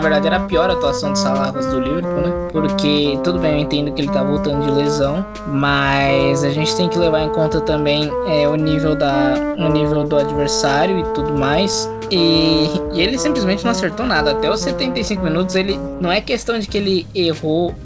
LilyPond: \new Staff \with { instrumentName = "bassoon" } { \time 4/4 \tempo 4 = 119 g4 b4 g4 c'4 | f4 g4 c2 | g4 a4 gis2 | e4 a2. |
b4 cis'4 d'4 d4 | a1 | d2 e4 fis8 gis8 | a4 f4 fis4 cis4 | }